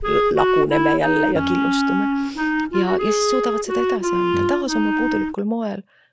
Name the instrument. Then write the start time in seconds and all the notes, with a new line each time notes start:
clarinet
0.02 G#4
0.33 F#4
0.67 E4
1.00 D#4
1.33 C#4
2.34 D#4
2.70 F4
2.85 F#4
2.98 G#4
3.65 F#4
3.99 F4
4.64 D#4